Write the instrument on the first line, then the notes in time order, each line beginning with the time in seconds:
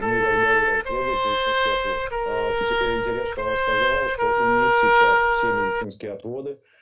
oboe
0.00 A4
0.85 C5
2.10 A#4
3.37 C5
4.18 A#4